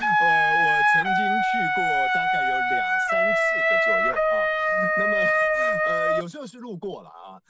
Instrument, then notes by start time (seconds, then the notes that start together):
trumpet
0.00 G#5
1.04 F#5
3.08 E5
4.15 D#5